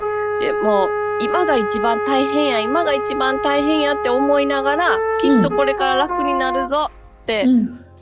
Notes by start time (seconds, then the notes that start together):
0.00 G#4
4.84 A4
5.49 G#4
5.78 F#4
6.08 F4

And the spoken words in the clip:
で、もう、今が一番大変や、今が一番大変やって思いながら、きっとこれから楽になるぞって、うん。